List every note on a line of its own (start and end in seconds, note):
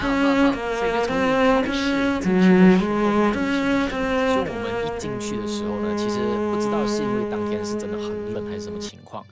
0.01 0.53 C#4
0.53 1.08 A#3
1.08 1.64 C4
1.66 2.21 C#4
2.24 2.79 F#3
2.79 3.34 G#3
3.34 3.89 C#4
3.90 4.45 C4
4.46 5.01 A#3
5.01 8.89 G#3